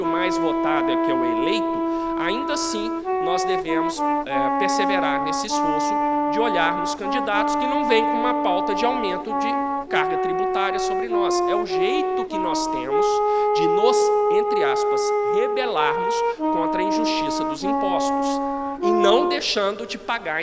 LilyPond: \new Staff \with { instrumentName = "saxophone" } { \time 4/4 \tempo 4 = 99 e'1~ | e'4 fis'4 e'8 d'8 cis'4~ | cis'4 d'2~ d'8 cis'8 | d'2.~ d'16 cis'8.~ |
cis'16 fis'2 f'4 fis'8.~ | fis'16 dis'4 gis'2~ gis'8.~ | gis'2 ais'4 dis'4~ | dis'4 cis'2 f'4 | }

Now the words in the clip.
o mais votado é que é o eleito, ainda assim nós devemos é, perseverar nesse esforço de olharmos candidatos que não vêm com uma pauta de aumento de carga tributária sobre nós. É o jeito que nós temos de nos, entre aspas, rebelarmos contra a injustiça dos impostos. E não deixando de pagar